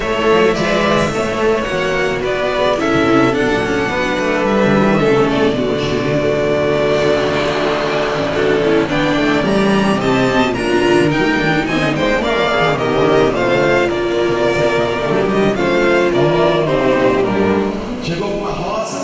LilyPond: <<
  \new Staff \with { instrumentName = "violin" } { \time 4/4 \tempo 4 = 108 e''2. fis''4 | d''4 e''4 fis''2 | e''4. d''2~ d''8~ | d''1 |
g''4 ais''4 a''4 ais''4 | g''4 gis''8 g''8 f''4 dis''4 | f''4 d''2~ d''8 dis''8 | f''4 d''4 c''4 ais'4 | }
  \new Staff \with { instrumentName = "violin" } { \time 4/4 cis''4 d''4 cis''2 | b'4 a'2 b'4~ | b'4 a'4 fis'2~ | fis'2. a'4 |
d''2 dis''4 ais'4~ | ais'4 dis''8 c''8 d''4 ais'4 | c''4 ais'2. | c''4 ais'4 g'2 | }
  \new Staff \with { instrumentName = "viola" } { \time 4/4 a'4 b'4 a'4 fis'4~ | fis'4 e'4 d'2~ | d'4 cis'4 a2~ | a2. fis'8 e'8 |
d'4 g'2 f'4 | dis'2 ais'8 gis'8 g'4 | f'2. g'4 | f'2 dis'4 d'4 | }
  \new Staff \with { instrumentName = "cello" } { \time 4/4 a4 gis4 a4 ais4 | b4 cis'4 d'8 cis'8 b8 a8 | g4 a4 d2~ | d2. d'8 cis'8 |
b8 a8 g4 c'4 d'4 | dis'8 d'8 c'8 gis8 ais4 dis4 | a4 ais2 a8 g8 | a4 ais4 c'4 g4 | }
>>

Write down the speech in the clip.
a Lidiane em casamento? Foi, foi numa noite de lua cheia. fiz um pedido para ela com uma, uma rosa na mão, ela aceitava Oh! Chegou com uma rosa